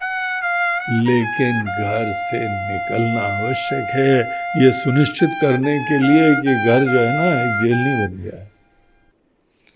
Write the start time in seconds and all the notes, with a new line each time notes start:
0.00 F#5
0.42 F5
0.80 F#5
1.05 A#5
1.22 G#5
1.65 F5
5.18 G5
5.62 G#5
6.01 F5
6.45 G5
6.85 F5
7.69 G5